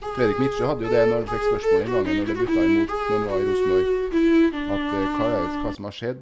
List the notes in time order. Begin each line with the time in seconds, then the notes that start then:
0.01 G#4
0.83 A4
1.27 G#4
1.62 A4
1.87 F#4
2.04 D#4
2.26 E4
2.35 F#4
2.47 E4
2.87 G#4
3.29 F#4
4.11 E4
4.52 D4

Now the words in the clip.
Fredrik Midtsjø hadde jo det når han fikk spørsmålet en gang når det butta imot når han var i Rosenborg. At uh, hva, hva som har skjedd?